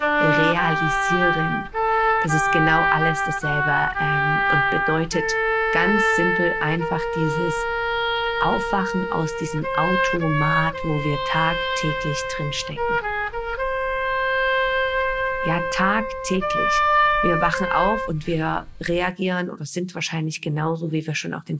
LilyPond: \new Staff \with { instrumentName = "oboe" } { \time 4/4 \tempo 4 = 106 d'4 g'2 a'4 | g'2 fis'4 g'4~ | g'4 a'2. | ais'1~ |
ais'4 c''4 cis''4 c''4~ | c''2~ c''8 ais'8 gis'8 ais'8 | c''1~ | c''4 d''2 c''4 | }